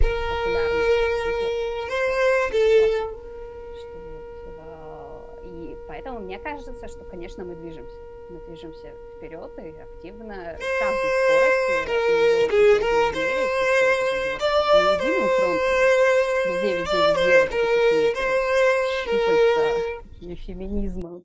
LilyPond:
\new Staff \with { instrumentName = "violin" } { \time 4/4 \tempo 4 = 96 ais'2. c''4 | a'4 ais'2.~ | ais'1~ | ais'1~ |
ais'4 c''2 ais'4 | gis'8 ais'8 c''2 d''4 | c''2. d''8 c''8 | ais'4 c''4. ais'4. | }